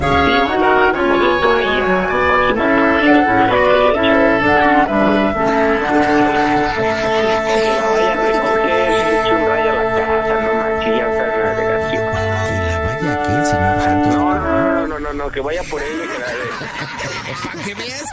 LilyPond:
<<
  \new Staff \with { instrumentName = "flute" } { \time 4/4 \tempo 4 = 129 f''4 fis''4 gis''2~ | gis''4. e''4 fis''4 d''8~ | d''8 e''4 fis''4 e''4.~ | e''8 fis''2 e''4.~ |
e''1~ | e''1~ | e''1 | fis''2. e''4 | }
  \new Staff \with { instrumentName = "oboe" } { \time 4/4 cis''4~ cis''16 ais'8. cis''2~ | cis''8 d''4 a'2 b'8~ | b'8 a'2 b'4 a'8~ | a'1~ |
a'1~ | a'1~ | a'1~ | a'1 | }
  \new Staff \with { instrumentName = "clarinet" } { \time 4/4 gis'4 fis'4 f'4 fis'4~ | fis'4. e'4 d'8 e'8 fis'8~ | fis'8 e'4 d'8 cis'8 d'4 cis'8~ | cis'8 d'2 cis'4.~ |
cis'1~ | cis'1~ | cis'1 | d'2. e'4 | }
  \new Staff \with { instrumentName = "bassoon" } { \time 4/4 cis'4 dis'4 cis'8 b8 ais8 gis8 | fis8 b4 cis'4 d'8 cis'8 b8~ | b8 cis'4 d'4 g4 a8~ | a8 d2 a4.~ |
a1~ | a1~ | a1 | d'2. cis'4 | }
>>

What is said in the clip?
Sí, manda, manda modesto ahí a para que, que le echen. Que la, que la vaya a recoger, que le eche un rayo a la casa, no manches, ya está en la delegación. Que la vaya aquí el señor Santos. No, no, no, no, no, no, no, que vaya por y que Para que veas